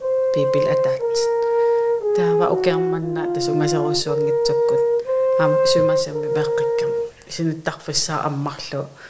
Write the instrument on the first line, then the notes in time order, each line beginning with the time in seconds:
horn
0.00 C5
0.99 A#4
2.01 G#4
2.49 F#4
3.02 F4
4.05 A#4
5.05 C5
6.11 A#4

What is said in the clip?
пипил атаат таава укерманна тасунгасеруссуангитсуккут аам сумассамми меққиккам синиттарфиссаа аммарлу.